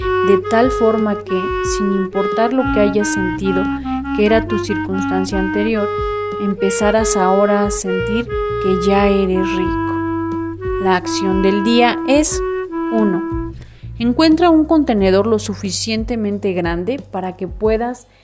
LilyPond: \new Staff \with { instrumentName = "clarinet" } { \time 4/4 \tempo 4 = 142 fis'4 gis'2 fis'4~ | fis'4 gis'4 cis'4 dis'4 | cis'4 c'8 cis'8 dis'8 f'8 dis'8 cis'8~ | cis'8 dis'4 gis'2 ais'8~ |
ais'8 gis'2 ais'4 gis'8~ | gis'2 e'2~ | e'4 fis'4 e'2~ | e'4 fis'4 e'2 | }